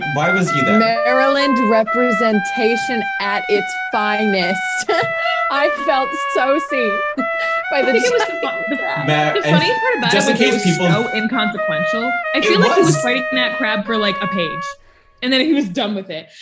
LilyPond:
\new Staff \with { instrumentName = "trumpet" } { \time 4/4 \tempo 4 = 130 g''8 f''8 e''4 d''4 c''4 | e''4 g''2 fis''4~ | fis''8 g''4 fis''4 e''4. | d''8 cis''2 d''4 e''8~ |
e''8 fis''4 e''2~ e''8~ | e''8 a''4 gis''4 fis''4.~ | fis''8 f''8 dis''4 f''8 dis''8 cis''4 | dis''2 cis''2 | }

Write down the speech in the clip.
Why was he there? Maryland representation at its finest. I felt so seen by I the. think it was the, giant fun, the. Ma- the and funniest part about just it in was it case was people- so inconsequential. I feel like he was was. fighting that crab for like a page, and then he was done with it.